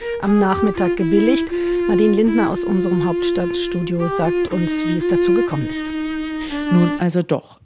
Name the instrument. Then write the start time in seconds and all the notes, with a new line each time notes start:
viola
0.00 A#4
0.26 G#4
0.49 G4
0.75 F4
0.98 E4
1.49 F4
2.27 E4
2.51 F4
3.99 G4
4.23 F4
4.51 D#4
5.00 F4
5.49 D#4
6.49 D4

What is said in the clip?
am Nachmittag gebilligt. Nadine Lindner aus unserem Hauptstadt Stadtstudio sagt uns, wie es dazu gekommen ist. Nun also doch.